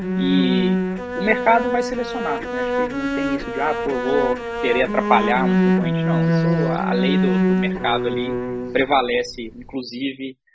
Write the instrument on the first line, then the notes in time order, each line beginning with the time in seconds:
cello
0.00 F#3
0.97 B3
1.93 A#3
2.43 B3
2.90 C#4
3.41 A#3
3.90 B3
4.36 A#3
4.86 G#3
5.35 F#3
5.81 E3
6.77 F#3
7.79 B2